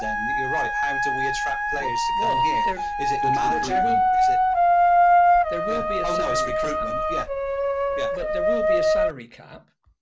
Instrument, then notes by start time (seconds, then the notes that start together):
flute
0.00 G#5
1.81 A#5
2.76 G#5
3.67 F#5
4.54 F5
5.43 D#5
7.26 C#5
8.19 D#5